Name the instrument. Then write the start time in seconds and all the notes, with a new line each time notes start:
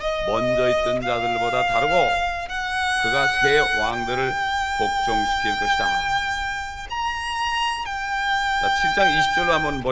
violin
0.00 D#5
1.01 F5
2.48 F#5
3.92 G5
6.89 A#5
7.85 G5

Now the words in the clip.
먼저 있던 자들보다 다르고 그가 새 왕들을 복종시킬 것이다. 자, 7장 20절로 한번